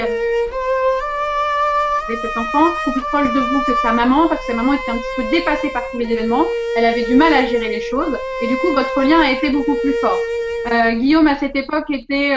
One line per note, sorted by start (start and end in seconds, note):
0.00 0.50 A#4
0.51 1.00 C5
1.00 2.00 D5
2.00 3.00 D#5
3.00 4.00 D5
4.00 6.00 C5
6.03 8.01 A#4
8.01 9.51 C5
9.52 11.02 A#4